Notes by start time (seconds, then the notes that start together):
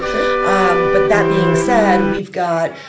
0.00 B3 G4 B4 D5
1.09 E3 E4 C5
1.64 G3 B4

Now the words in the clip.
Sure. Um, but that being said, we've got